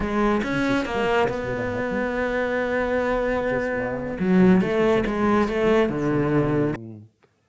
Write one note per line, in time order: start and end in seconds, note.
0.00 0.41 G#3
0.43 0.85 C#4
0.85 1.28 A#3
1.28 4.17 B3
4.19 4.61 F#3
4.61 5.04 A3
5.06 5.48 G#3
5.48 5.89 A3
5.89 6.75 D3